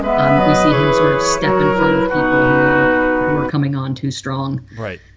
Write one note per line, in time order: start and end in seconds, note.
0.00 0.35 G#3
0.00 0.69 B3
0.00 1.41 B4
0.00 0.39 E5
0.35 0.70 F#3
0.35 0.71 D#5
0.69 1.41 E3
0.69 1.39 G#4
0.69 1.76 C#5
1.40 2.11 F#3
1.40 1.74 F#4
1.40 2.08 A#4
1.74 2.09 E4
1.74 3.50 B4
2.08 3.50 B2
2.08 3.50 D#4
2.08 3.48 F#4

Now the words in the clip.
Um, we see him sort of step in front of people who are who are coming on too strong Right.